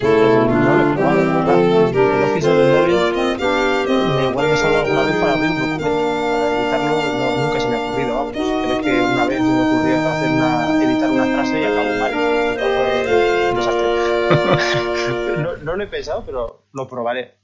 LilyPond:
<<
  \new Staff \with { instrumentName = "violin" } { \time 4/4 \tempo 4 = 124 a'4 f'4 g'4 a'4 | ais'4 c''4 d''8 dis''8 f''4 | dis''4 f''4 g''2 | f''1~ |
f''4~ f''16 dis''4 f''4 g''8.~ | g''1 | f''2 dis''4 f''4 | d''1 | }
  \new Staff \with { instrumentName = "clarinet" } { \time 4/4 e'4 d'4 c'2 | g'4 f'2 g'4~ | g'4 ais'4. gis'8 ais'4~ | ais'1~ |
ais'1~ | ais'2. c''4~ | c''4 ais'4 c''2 | ais'1 | }
  \new Staff \with { instrumentName = "saxophone" } { \time 4/4 a2 g4 f8 a8 | d'4 c'4 ais8 c'8 d'4 | c'4 d'4 dis'2 | d'1~ |
d'4~ d'16 fis'4 f'4 dis'8.~ | dis'1~ | dis'4 d'4 g'4 f'4~ | f'1 | }
  \new Staff \with { instrumentName = "tuba" } { \time 4/4 cis4 d4 e4 f4 | g4 a4 ais4 b4 | c'4 ais8 gis8 g8 f8 dis4 | ais1~ |
ais4~ ais16 dis'4 d'4 dis'8.~ | dis'16 dis4.~ dis16 dis'4 c'4 | gis4 ais2 a4 | ais1 | }
>>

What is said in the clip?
Eh, no lo he probado, la verdad. El Office en el móvil eh, me, igual me salvo alguna vez para abrir un documento, pero para editarlo no, nunca se me ha ocurrido, vamos. Creo que una vez se me ocurrió hacer una, editar una frase y acabó mal. El resultado fue un desastre. no, no, lo he pensado, pero lo probaré.